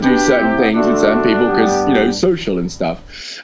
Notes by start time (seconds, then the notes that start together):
0.00 B2 D4 G4
0.34 C3 C4 E4
0.53 B3
0.72 D3 A3 D4 F#4
1.43 G2 B3 G4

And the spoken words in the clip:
do certain things with certain people because you know social and stuff.